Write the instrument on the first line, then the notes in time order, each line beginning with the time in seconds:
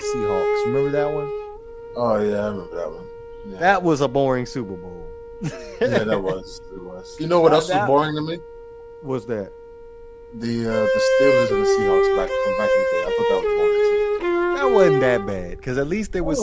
violin
0.00 G#4
1.55 A#4
10.71 C5
11.49 G4
12.28 C5
13.05 A#4
13.43 G#4
14.21 F4
14.59 G4